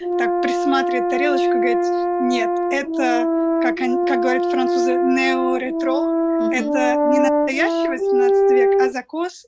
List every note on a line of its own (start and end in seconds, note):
0.00 2.81 F4
2.83 3.76 E4
3.76 5.63 F4
5.65 6.58 E4
6.58 7.51 D4
7.51 7.97 E4
7.97 8.91 G4